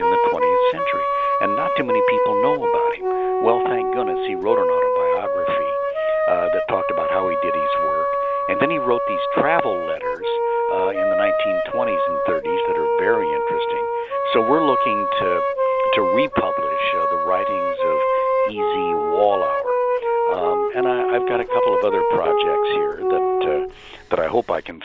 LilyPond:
\new Staff \with { instrumentName = "saxophone" } { \time 4/4 \tempo 4 = 81 ais'8 b'8 cis''4. b'4 ais'8 | fis'2 b'4 cis''4 | dis''4 cis''2.~ | cis''4. b'16 ais'4 dis''4 cis''16~ |
cis''8. ais'2~ ais'16 cis''4~ | cis''4 c''4 cis''2 | c''4 gis'4 cis''8 b'8 ais'8 gis'8 | fis'4 b'8 ais'8 gis'4 fis'4 | }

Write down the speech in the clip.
in the 20th century, and not too many people know about him. Well, thank goodness he wrote an autobiography uh, that talked about how he did his work, and then he wrote these travel letters uh, in the 1920s and 30s that are very interesting. So we're looking to to republish uh, the writings of E.Z. Wallower. Um, and I, I've got a couple of other projects here that uh, that I hope I can